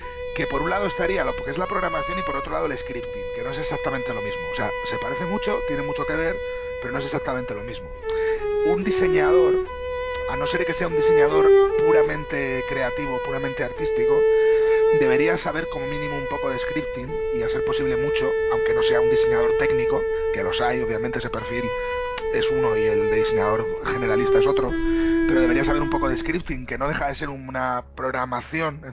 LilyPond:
\new Staff \with { instrumentName = "viola" } { \time 4/4 \tempo 4 = 73 b'2 cis''4 b'4~ | b'1~ | b'4.~ b'16 a'8 gis'8 fis'4 b'16~ | b'4~ b'16 a'8 g'8 a'8 b'4~ b'16~ |
b'8. a'2 b'4~ b'16~ | b'8. a'2.~ a'16~ | a'2 b'4 a'4~ | a'4 g'4 e'2 | }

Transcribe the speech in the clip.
que por un lado estaría lo que es la programación y por otro lado el scripting, que no es exactamente lo mismo. O sea, se parece mucho, tiene mucho que ver, pero no es exactamente lo mismo. Un diseñador, a no ser que sea un diseñador puramente creativo, puramente artístico, debería saber como mínimo un poco de scripting y a ser posible mucho, aunque no sea un diseñador técnico, que los hay, obviamente ese perfil es uno y el de diseñador generalista es otro, pero debería saber un poco de scripting, que no deja de ser una programación, en